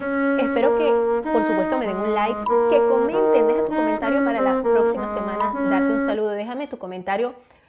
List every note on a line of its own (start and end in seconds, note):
0.00 0.60 C#4
0.60 1.22 A#3
1.24 1.84 D#4
1.84 2.46 G#3
2.48 3.10 A#3
3.11 3.69 D#3
3.69 4.00 D#4
4.01 4.32 C#4
4.36 4.63 C4
4.63 4.94 A#3
4.95 5.52 G#3
5.52 6.14 C#4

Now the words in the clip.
Espero que, por supuesto, me den un like, que comenten, deja tu comentario para la próxima semana, darte un saludo, déjame tu comentario